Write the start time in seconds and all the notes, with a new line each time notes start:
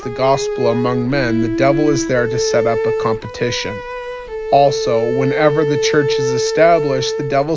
0.00 G#4
1.10 E4
2.13 A4
3.22 B4
4.27 A4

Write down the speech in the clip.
the gospel among men, the devil is there to set up a competition. Also, whenever the church is established, the devil